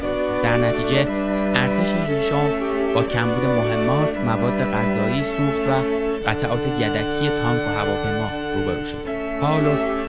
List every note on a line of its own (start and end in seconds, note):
0.00 0.52 B3
0.00 2.08 D4
0.00 1.05 F#4
0.00 1.03 D5
0.55 1.06 A3
1.05 2.07 G3
1.05 2.06 B4
1.05 3.06 E5
2.06 3.11 A3
2.06 3.11 C#4
2.06 2.58 A4
2.59 3.10 G4
3.06 3.63 B3
3.06 5.16 D4
3.06 4.14 F#4
3.06 4.10 D5
3.63 4.15 A3
4.14 5.18 G3
4.14 5.18 B4
4.14 6.20 E5
5.16 6.20 A3
5.16 6.20 C#4
5.16 9.55 A4
6.20 9.05 D3
6.20 9.04 D4
6.20 9.05 F#5
9.04 10.07 A3
9.04 10.07 C#4
9.04 10.07 E5
9.55 10.07 G4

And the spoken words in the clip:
برسند. در نتیجه ارتش شیشم با کمبود مهمات، مواد غذایی، سوخت و قطعات یدکی تانک و هواپیما روبرو شده بود. پاولوس